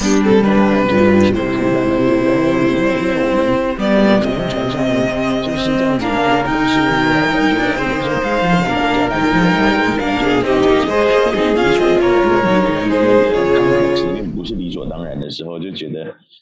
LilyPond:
<<
  \new Staff \with { instrumentName = "violin" } { \time 4/4 \tempo 4 = 135 g'8 a'8 b'2 c''4~ | c''1~ | c''8 d''4 dis''2~ dis''8~ | dis''4. f''4 g''4.~ |
g''2~ g''8 f''4.~ | f''8 g''2 f''4 dis''8~ | dis''2 f''8 dis''8 cis''4~ | cis''4 c''4 cis''2 | }
  \new Staff \with { instrumentName = "violin" } { \time 4/4 d'4 g'2.~ | g'1~ | g'1~ | g'4. ais'2~ ais'8~ |
ais'4. c''2 ais'8~ | ais'2. gis'8 g'8~ | g'8 c''4 gis'4. ais'4~ | ais'4 gis'2. | }
  \new Staff \with { instrumentName = "viola" } { \time 4/4 b8 c'8 d'4 f'4 e'4~ | e'1~ | e'8 b4 c'2~ c'8~ | c'4. d'4 dis'4.~ |
dis'2.~ dis'8 d'8~ | d'8 dis'2 d'4 dis'8~ | dis'8 gis'4 dis'8 f'2 | dis'2 f'2 | }
  \new Staff \with { instrumentName = "cello" } { \time 4/4 g2 g,4 c4~ | c2~ c8 c'4.~ | c'8 g4 c2~ c8~ | c8 c'4 ais4 dis'4 dis8~ |
dis8 dis'8 d'8 c'8 ais8 gis8 f8 ais8~ | ais8 dis8 f8 g8 gis8 ais4 c'8 | ais8 gis8 ais8 c'8 cis'8 c'8 ais8 gis8 | fis8 dis8 gis4 cis2 | }
>>